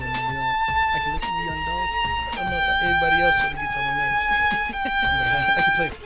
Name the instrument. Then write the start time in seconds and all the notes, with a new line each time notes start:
violin
0.00 A5
1.20 A#5
2.36 G5
3.56 G#5
4.72 G5